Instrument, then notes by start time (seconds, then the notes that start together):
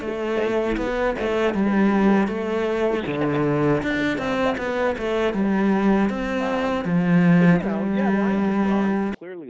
cello
0.00 A3
0.77 B3
1.18 A3
1.54 G3
2.27 A3
3.06 D3
3.83 D4
4.18 C4
4.57 B3
4.97 A3
5.33 G3
6.09 C4
6.84 F3
7.61 G3